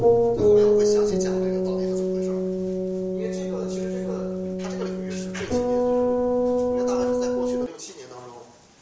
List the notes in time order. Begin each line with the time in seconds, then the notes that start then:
0.00 A#3
0.38 G#3
1.09 F#3
5.50 B3